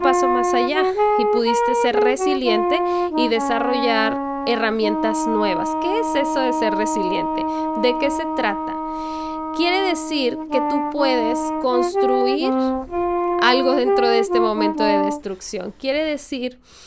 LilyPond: \new Staff \with { instrumentName = "saxophone" } { \time 4/4 \tempo 4 = 126 f'4. fis'8 gis'4 ais'4 | gis'8 fis'8 f'4. dis'8 cis'4~ | cis'2 dis'2~ | dis'1~ |
dis'1~ | dis'2 d'4 dis'4~ | dis'8 f'8 g'4 c'4 f'4~ | f'4 g'4 f'8 dis'8 d'4 | }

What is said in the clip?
paso más allá y pudiste ser resiliente y desarrollar herramientas nuevas. ¿Qué es eso de ser resiliente? ¿De qué se trata? Quiere decir que tú puedes construir algo dentro de este momento de destrucción. Quiere decir